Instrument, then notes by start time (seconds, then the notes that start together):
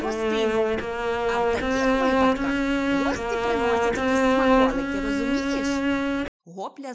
cello
0.00 A3
0.79 A#3
1.61 C4
2.36 C#4
3.15 A#3
3.96 C4
4.70 C#4